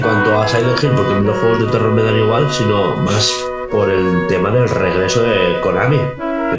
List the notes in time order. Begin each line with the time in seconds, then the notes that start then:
0.00 B3 D#4 F#4 B4
0.40 E3 E4 G#4
0.61 A#4 C#5
0.81 B2 F#4 B4 D#5
1.23 F#3 A#4 C#5
1.63 B2 B4 D#5
3.25 B3
3.67 A#3 C#5
4.49 B3 B4 D#5
6.16 C#4 E4 E5
6.37 A#4